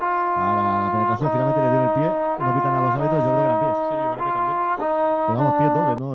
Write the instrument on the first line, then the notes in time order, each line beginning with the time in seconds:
trombone
0.00 F4
1.23 D#4
2.39 F4
2.98 D#4
4.19 F4
4.80 D#4
5.37 D4